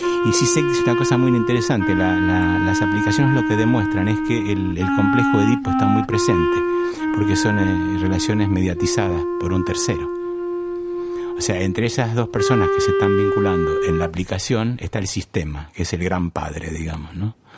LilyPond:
\new Staff \with { instrumentName = "clarinet" } { \time 4/4 \tempo 4 = 136 f'1 | dis'1~ | dis'2~ dis'8. cis'4~ cis'16~ | cis'8. c'4 f'2 dis'16~ |
dis'2.~ dis'8. f'16~ | f'1~ | f'1 | g'1 | }